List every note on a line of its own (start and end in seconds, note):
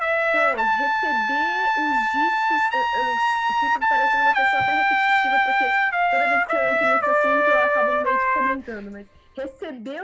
0.00 0.54 E5
0.57 2.70 A5
2.70 3.77 A#5
3.80 4.34 A5
4.34 5.92 G5
5.92 6.45 F5
6.48 7.02 E5
7.02 8.05 D5
8.05 8.58 C5